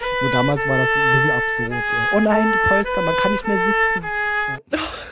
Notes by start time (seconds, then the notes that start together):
0.00 B4
0.55 A4
1.70 G#4
2.29 A4
2.84 B4
3.43 A4
4.02 G#4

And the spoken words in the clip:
Nur damals war das ein bisschen absurd. Oh nein, die Polster, man kann nicht mehr sitzen. Ja.